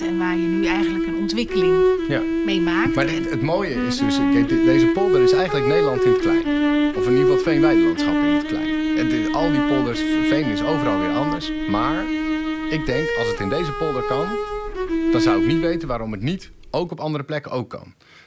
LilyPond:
\new Staff \with { instrumentName = "viola" } { \time 4/4 \tempo 4 = 121 e'2. fis'4 | e'2.~ e'8 b8 | cis'4 e'4 fis'4 gis'4 | fis'8 e'8 d'4 fis'4 e'4 |
d'4 dis'2 d'4 | dis'4 d'2 dis'4~ | dis'2 ais'4 gis'4~ | gis'4.~ gis'16 fis'16 e'2 | }